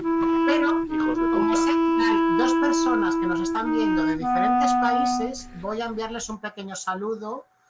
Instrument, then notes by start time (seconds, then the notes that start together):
clarinet
0.00 E4
0.86 D#4
1.14 E4
3.60 D#4
4.18 B3